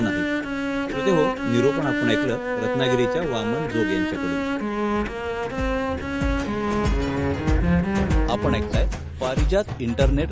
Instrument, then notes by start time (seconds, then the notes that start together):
cello
0.00 D4
0.43 C#4
0.92 C4
1.37 C#4
1.83 D4
2.29 B3
3.23 A#3
3.70 D#4
4.14 C#4
4.59 G#3
5.07 A#3
5.50 C4
6.01 C#4
6.46 G#3
6.91 C#3
7.38 D#3
7.61 F3
7.84 G3
8.06 D#3
8.31 G#3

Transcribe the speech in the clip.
नाही. श्रोते हो निरूपण आपण ऐकलं रत्नागिरीच्या वामन जोग यांच्याकडून. आपण ऐकताय पारिजात इंटरनेट